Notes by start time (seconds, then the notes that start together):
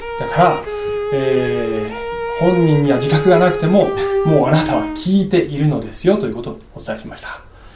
0.00 A#4
0.64 G#4
1.90 A#4
2.85 G#4
3.82 G4
4.43 D#4